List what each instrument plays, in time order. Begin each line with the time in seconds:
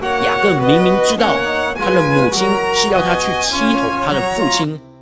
0.00 double bass A#3, trombone F#4, violin C#5 F#5
0.59 double bass B3, violin B4 D#5
1.16 double bass A#3, trombone C#4, violin C#5 F#5
1.44 trombone D#4
1.75 double bass G#3, trombone F4, violin B4 G#5
2.30 double bass F#3, trombone F#4, violin A#4
2.38 violin A#5
2.91 double bass B3, violin D#5 G#5
3.50 double bass C#4, trombone F4, violin C#5
4.08 double bass F#3, trombone F#4, violin A#5
4.38 trombone F4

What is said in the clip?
雅各明明知道他的母亲是要他去欺哄他的父亲，